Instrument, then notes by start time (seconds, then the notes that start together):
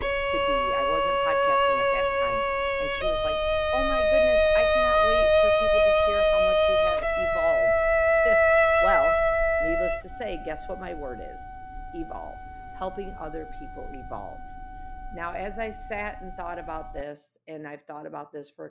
violin
0.01 C#5
3.01 D#5
7.02 E5
10.00 F#5